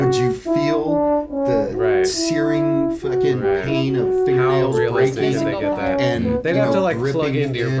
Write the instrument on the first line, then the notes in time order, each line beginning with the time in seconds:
horn
0.00 F#4
0.45 E4
0.85 D4
1.30 C#4
1.73 F#4
2.13 E4
3.01 F#4
3.40 G4
3.66 E4
3.86 F#4
4.70 A4
4.93 G4
5.17 F#4
5.35 E4
5.60 D4
5.78 C#4
6.22 B3
6.44 C#4